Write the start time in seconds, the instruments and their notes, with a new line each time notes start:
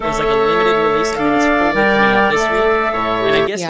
0.00 bassoon A3, clarinet A4, oboe C#5, flute E5
1.15 bassoon D4, oboe D5, flute F5
1.73 bassoon G3, clarinet A#4, flute G5
2.32 bassoon A3, clarinet A4
2.38 flute E5
2.92 bassoon A2, oboe C#5
3.20 clarinet G4